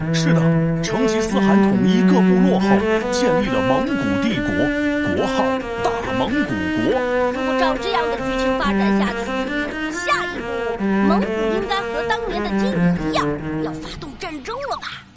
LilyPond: \new Staff \with { instrumentName = "cello" } { \time 4/4 \tempo 4 = 139 e2 a4 g4 | fis2 g8 a8 b4 | c'4 cis'4 d'2 | c'4 ais4 c'8 d'8 dis'4 |
b4 c'4 ais4 c'4 | g4 ais8 c'8 d'8 dis'8 f'4 | ais4 g4 a4 ais4~ | ais8 gis8 g8 f8 dis8 d8 dis4 | }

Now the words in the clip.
是的，成吉思汗统一各部落后，建立了蒙古帝国，国号大蒙古国。如果照这样的剧情发展下去，下一步蒙古应该和当年的金一样，要发动战争了吧？